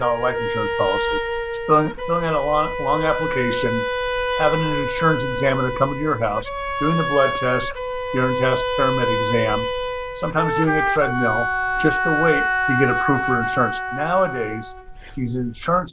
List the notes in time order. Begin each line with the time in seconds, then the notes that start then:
0.00 A#4
1.97 B4
6.44 C#5
7.75 B4
10.36 A4
10.65 G4
10.99 F#4